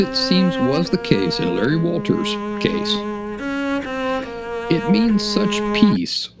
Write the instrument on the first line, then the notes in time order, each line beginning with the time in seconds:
cello
0.00 C4
0.85 A#3
1.69 G#3
3.39 C#4
3.85 C4
4.23 A#3
5.10 G#3